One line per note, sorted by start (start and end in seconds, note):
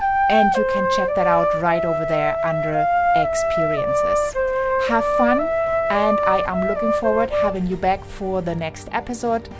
0.00 0.54 G5
0.54 1.07 C5
1.07 1.61 D5
1.65 2.72 E5
2.72 3.23 F5
3.23 3.76 E5
3.76 4.30 D5
4.34 4.88 C5
4.88 5.38 D5
5.38 5.92 E5
5.92 6.46 D5
6.52 6.74 E5
6.74 7.01 D5
7.02 7.29 C5
7.29 7.57 D5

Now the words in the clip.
And you can check that out right over there under experiences. Have fun. And I am looking forward having you back for the next episode.